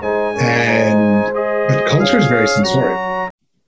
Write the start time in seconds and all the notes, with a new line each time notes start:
0.00 G#3 D#4 C5 G#5
0.34 C#4 A#4
0.65 D#4 C5
1.34 G#4 D#5
1.99 C#4 C#5 F5
2.62 F#3 F#4 A#5